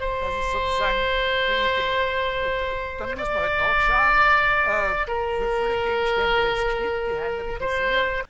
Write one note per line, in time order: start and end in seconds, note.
0.00 3.16 C5
3.17 5.06 D5
5.07 7.59 A#4
7.60 8.23 C5